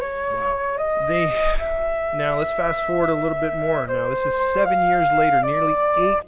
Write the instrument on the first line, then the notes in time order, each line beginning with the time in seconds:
flute
0.00 C#5
0.77 D#5
1.58 E5
3.88 C5
4.65 F5
5.42 D5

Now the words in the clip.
Wow. they now let's fast forward a little bit more. Now this is seven years later nearly eight